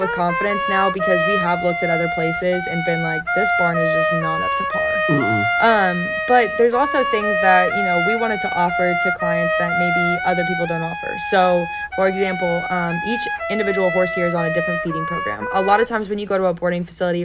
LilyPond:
\new Staff \with { instrumentName = "trumpet" } { \time 4/4 \tempo 4 = 121 ais'8 c''8 cis''4 dis''4 f''4~ | f''4 fis''4. f''4 dis''8~ | dis''8 cis''4 dis''4 f''4 dis''8~ | dis''4. cis''4 dis''4 f''8~ |
f''8 fis''4 f''4 dis''4 f''8~ | f''8 fis''4 gis''2~ gis''8 | fis''2 gis''4 e''4~ | e''4 dis''4 cis''4 b'4 | }